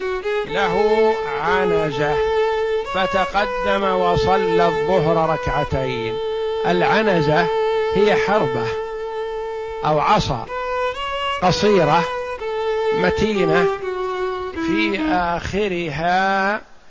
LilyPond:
\new Staff \with { instrumentName = "violin" } { \time 4/4 \tempo 4 = 126 fis'8 gis'8 a'2 gis'4 | a'2 cis''4 b'4 | a'2. b'4 | a'1~ |
a'1~ | a'2 b'4 cis''4 | b'2 a'2 | g'4 fis'4. e'4 dis'8 | }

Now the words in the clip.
له عنزة فتقدم وصلى الظهر ركعتين. العنزة هي حربة أو عصا قصيرة متينة في آخرها